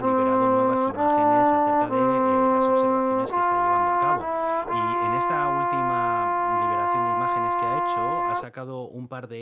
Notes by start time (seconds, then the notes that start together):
0.00 C4
0.95 D4
1.88 C4
3.29 F4
4.19 E4
4.67 F4